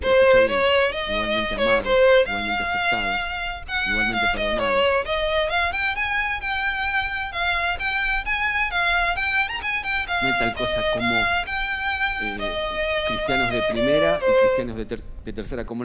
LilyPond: \new Staff \with { instrumentName = "violin" } { \time 4/4 \tempo 4 = 131 c''4 cis''4 dis''4. cis''8 | c''4 f''2. | fis''4 f''8 dis''8 cis''4 dis''4 | f''8 g''8 gis''4 g''2 |
f''4 g''4 gis''4 f''4 | g''8. ais''16 gis''8 g''8 f''4 dis''4 | f''4 g''2 dis''4~ | dis''4 f''8 dis''8 d''4 c''4 | }